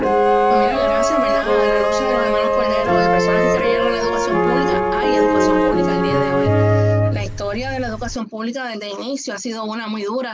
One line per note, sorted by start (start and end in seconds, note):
0.00 0.71 G#3
0.00 2.86 G#4
0.00 0.71 C5
0.00 0.71 F#5
0.71 1.43 C#4
0.71 1.42 C#5
0.71 1.43 E5
1.43 2.85 G#3
1.43 3.95 C5
1.43 2.84 D#5
2.84 3.58 F3
2.84 3.57 A4
2.84 3.20 F5
3.23 3.58 D#5
3.59 4.30 A#3
3.59 5.01 F4
3.59 5.01 C#5
3.96 4.29 A#4
4.29 4.66 F3
4.29 7.15 G#4
4.69 5.01 F#3
5.01 5.35 G#3
5.01 5.73 D#4
5.01 5.72 C5
5.35 5.70 F#3
5.72 6.08 F3
5.72 7.16 C#4
5.72 6.42 C#5
6.09 6.44 C#3
6.42 7.16 G#2
6.42 7.13 D#5